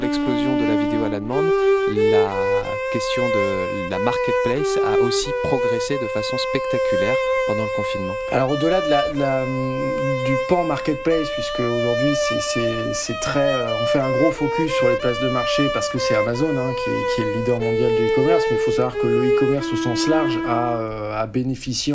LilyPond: \new Staff \with { instrumentName = "violin" } { \time 4/4 \tempo 4 = 92 d'2 g'4 a'8 b'8 | c''2 b'4 g'4 | b'4 c''2.~ | c''4 d''4 c''2~ |
c''4 d''2. | dis''4 d''8 c''8 ais'8 c''8 d''4~ | d''8 c''8 b'2 a'4~ | a'4 gis'4 e'2 | }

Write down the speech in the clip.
l'explosion de la vidéo à la demande, la question de la marketplace a aussi progressé de façon spectaculaire pendant le confinement? Alors au-delà de la, du pan marketplace, puisque aujourd'hui c'est très, on fait un gros focus sur les places de marché parce que c'est Amazon hein, qui, qui est le leader mondial de e-commerce, mais il faut savoir que le e-commerce au sens large a, euh, bénéficié